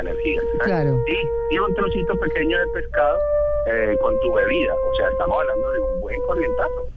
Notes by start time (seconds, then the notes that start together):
0.00 A#4
2.92 D5
3.74 C5
6.10 B4